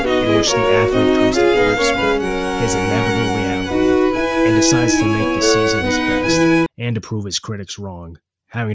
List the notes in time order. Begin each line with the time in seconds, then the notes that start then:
0.00 B3 D#4 F#4 D#5
0.24 E4 G#4
0.46 A#3 F#4 A#4 C#5
0.92 C4 D#4 D#5
1.32 C#4 F4 G#4 F5
1.54 B3 D#4
1.75 A#3 C#4 C#5
1.95 G#3 B4
2.19 F#3 A#4 F#5
3.64 D#4 B4
3.72 F#4
4.11 E4 G#5
4.78 D#4
4.98 C#4 C#5
5.19 B3
5.40 A3 F#5
5.81 B3 D#4 B4
6.22 E3 E4 G#5